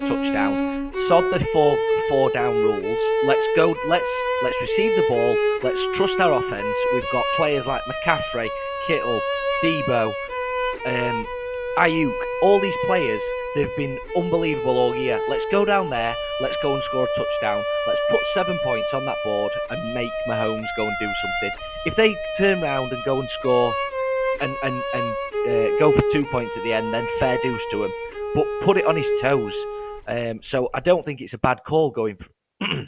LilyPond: \new Staff \with { instrumentName = "violin" } { \time 4/4 \tempo 4 = 64 cis'4 fis'8 a'4 gis'8 a'4 | b'4 a'8 gis'8 fis'4 b'8 cis''8 | dis''4 cis''2 b'8 ais'8 | b'2. a'4~ |
a'4 d''2.~ | d''4 dis''4 f''4 dis''4~ | dis''4 cis''8 c''8 cis''4 gis'4 | ais'2 gis'2 | }